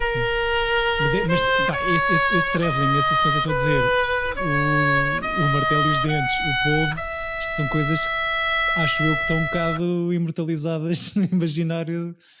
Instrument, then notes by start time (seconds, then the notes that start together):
oboe
0.00 A#4
1.28 C5
1.72 C#5
2.61 D#5
3.48 B4
4.36 C#5
5.21 D#5
6.08 F#5
6.96 E5